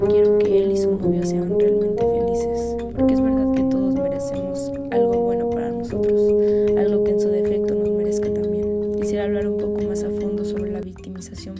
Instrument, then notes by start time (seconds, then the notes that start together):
tuba
0.00 G#3
0.49 G3
1.02 F3
1.49 G#3
1.96 A#3
2.97 C4
3.94 C#4
4.91 A#3
5.93 G#3